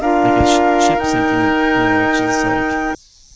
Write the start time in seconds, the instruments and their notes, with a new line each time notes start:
0.00 bassoon D4, clarinet F4, oboe A#4, flute F5
0.97 bassoon D#4, clarinet D#4, flute G5